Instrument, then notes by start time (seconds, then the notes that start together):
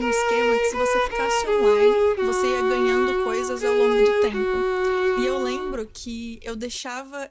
violin
0.00 A#4
0.73 B4
1.10 A#4
1.46 G#4
2.17 F#4
3.59 G#4
4.33 F#4